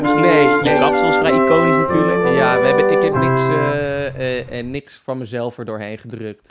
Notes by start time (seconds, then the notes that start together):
0.00 D4 F4 A4 F5
0.62 B3 D4 G4 G5
0.93 F5
1.25 C4 E5
1.88 F3 A4 D5
2.20 B3
2.33 A3
2.47 G3 B3 G4
3.13 C3 E4 C5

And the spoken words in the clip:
Misschien Nee, je nee. kapsel is vrij iconisch natuurlijk. Ja, we hebben, ik heb niks, eh, eh, eh, niks van mezelf er doorheen gedrukt.